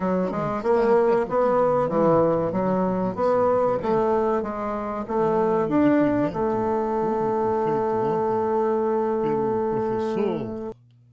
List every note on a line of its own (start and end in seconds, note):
0.00 0.31 F#3
0.31 0.62 G#3
0.62 1.25 A#3
1.29 1.88 B3
1.88 2.51 E3
2.51 3.15 F#3
3.15 3.78 B3
3.82 4.42 A3
4.42 5.05 G#3
5.07 5.68 A3
5.68 6.31 D4
6.33 10.72 A3